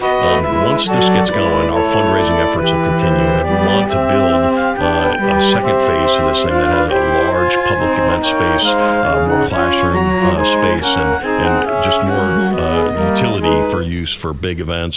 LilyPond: <<
  \new Staff \with { instrumentName = "clarinet" } { \time 4/4 \tempo 4 = 139 dis''4 e''4 d''2 | cis''4 d''4 b'4 c''4 | d''4 e''4. f''8 g''4~ | g''4 e''2 f''4 |
g''4 gis''2 g''4 | f''4. fis''8 gis''4 ais''4 | gis''4 fis''4 gis''8 fis''8 e''4 | fis''4 dis''2 b'4 | }
  \new Staff \with { instrumentName = "saxophone" } { \time 4/4 b'2 a'4 b'4 | a'2 g'2~ | g'1 | b'4 c''2~ c''8 b'8 |
c''2. cis''4 | c''4 gis'4 cis''2 | c''4 ais'4 gis'2 | fis'4. gis'8 ais'4 gis'4 | }
  \new Staff \with { instrumentName = "saxophone" } { \time 4/4 fis'4 e'4 fis'4 e'4~ | e'1 | b4 c'2 d'4 | g'2. f'4 |
g'4 f'4 dis'2~ | dis'4 cis'8 dis'8 f'4 fis'8 f'8 | dis'4 cis'4 dis'4 cis'4~ | cis'4 b4 ais4 dis'4 | }
  \new Staff \with { instrumentName = "cello" } { \time 4/4 b8 a8 gis4 fis4 gis4 | a2 e2 | g4 c'2 b4 | g4 c'2 d'4 |
e'4 f'4 c'4 ais4 | gis4 cis4 cis'4 fis4 | gis4 ais4 c'4 cis'4 | ais4 b4 g4 gis4 | }
>>